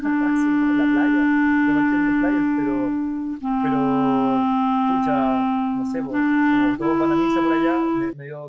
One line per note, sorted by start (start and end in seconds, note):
0.00 3.37 D4
3.40 6.09 C4
6.09 6.77 D4
6.78 8.12 E4